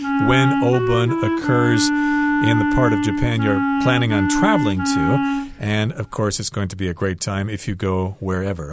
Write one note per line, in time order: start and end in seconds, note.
0.00 0.71 C#4
0.71 1.06 F#4
1.06 1.41 E4
1.41 3.35 D4
3.35 4.06 C#4
4.06 4.75 D4
4.75 5.45 C#4